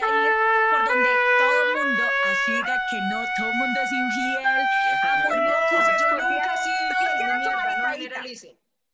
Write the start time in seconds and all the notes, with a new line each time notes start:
0.01 A4
0.88 B4
1.74 C#5
2.64 F#5
4.43 G5
5.29 E5
6.18 F#5